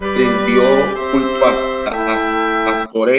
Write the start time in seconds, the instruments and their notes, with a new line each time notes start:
0.00 bassoon G3, clarinet G4, oboe B4, flute D5
0.94 bassoon C4, oboe C5, flute E5
1.89 bassoon A3, clarinet E4, oboe E5, flute G5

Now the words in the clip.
rindió culto a, a,